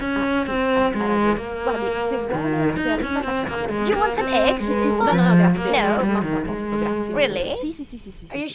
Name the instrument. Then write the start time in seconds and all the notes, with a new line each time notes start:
cello
0.00 C#4
0.46 C4
0.94 G#3
1.36 A#3
2.33 D#3
2.76 D#4
3.02 C#4
3.23 C4
3.47 A#3
3.68 G#3
3.94 A#3
4.19 C4
4.59 G#3
5.11 F3
5.56 A#3
5.77 G#3
6.01 G3
6.22 D#3
6.46 G#3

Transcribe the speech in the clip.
Ah, sì, ha, ha ragione. Guardi, se vuole, se arriva la chiamo. Do you want some eggs? You mean No, what? no, no, grazie. No. Sono, no, sono a posto, grazie. Really? Sì, sì, sì, sì, sì. Are you sì.